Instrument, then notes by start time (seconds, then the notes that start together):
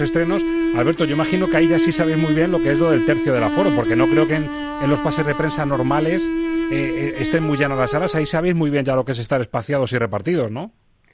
viola
0.00 E4
0.97 D#4
1.44 E4
1.91 D#4
2.38 E4
3.35 D4
3.83 E4
4.29 D4
5.73 E4
7.14 D#4
7.39 G#4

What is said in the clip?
estrenos, Alberto, yo imagino que ahí ya sí sabéis muy bien lo que es lo del tercio del aforo, porque no creo que en, en los pases de prensa normales eh, estén muy llenas las salas. Ahí sabéis muy bien ya lo que es estar espaciados y repartidos, ¿no?